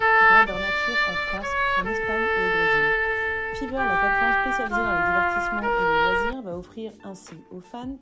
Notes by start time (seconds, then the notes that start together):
0.00 A4
0.46 D5
1.42 C#5
1.84 A4
3.76 G4
4.70 F4
5.62 A#4